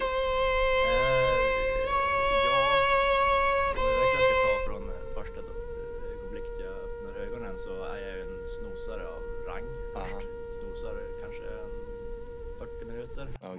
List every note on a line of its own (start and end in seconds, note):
0.00 1.87 C5
1.87 3.74 C#5
3.76 4.68 C5
4.68 13.35 A#4